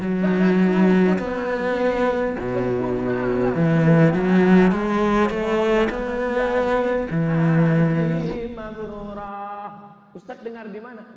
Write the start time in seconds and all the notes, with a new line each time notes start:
0.00 F#3
1.18 B3
2.39 B2
3.55 E3
4.13 F#3
4.72 G#3
5.29 A3
5.89 B3
7.10 E3